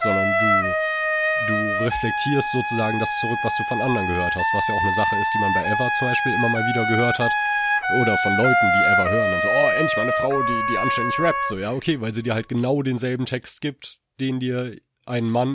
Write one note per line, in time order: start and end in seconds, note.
0.00 0.62 E5
0.62 1.87 D#5
1.89 4.38 G#5
4.38 5.62 A5
5.63 6.55 G#5
6.55 7.17 F#5
7.19 7.81 G#5
7.82 8.43 F#5
8.43 9.05 F5
9.05 10.30 D#5
10.31 11.56 C#5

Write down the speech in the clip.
sondern du du reflektierst sozusagen das zurück, was du von anderen gehört hast, was ja auch eine Sache ist, die man bei Ever zum Beispiel immer mal wieder gehört hat. Oder von Leuten, die Ever hören, dann so, oh, endlich mal eine Frau, die, die anständig rappt. So, ja, okay, weil sie dir halt genau denselben Text gibt, den dir ein Mann